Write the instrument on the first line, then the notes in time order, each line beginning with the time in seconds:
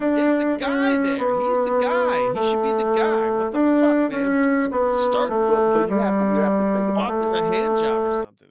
bassoon
0.00 D4
0.60 C#4
1.18 B3
2.34 A3
3.52 D4
4.11 C#4
4.71 B3
5.28 A3
5.89 G3
7.06 A3